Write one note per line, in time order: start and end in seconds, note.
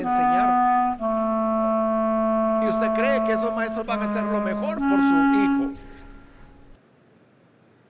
0.00 0.95 B3
0.98 3.84 A3
3.84 4.76 G#3
4.76 5.71 C#4